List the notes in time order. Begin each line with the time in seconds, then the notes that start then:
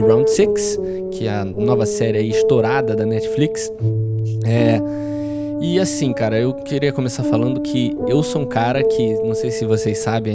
0.00 A3
0.40 G#3
0.75 F#3
1.56 G#3
2.28 A3
3.79 A2
4.56 D4
6.07 C#4
7.20 D4
7.99 B3
8.77 A3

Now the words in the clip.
Round 6, que é a nova série estourada da Netflix. É, e assim, cara, eu queria começar falando que eu sou um cara que, não sei se vocês sabem